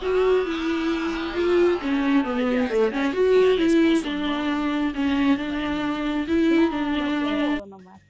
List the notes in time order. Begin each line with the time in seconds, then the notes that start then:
0.01 F#4
0.45 E4
1.34 F4
1.81 C#4
2.23 B3
2.69 A3
2.91 C#4
3.13 F#4
3.57 E4
4.04 D4
4.94 C#4
5.37 D4
6.27 E4
6.70 D4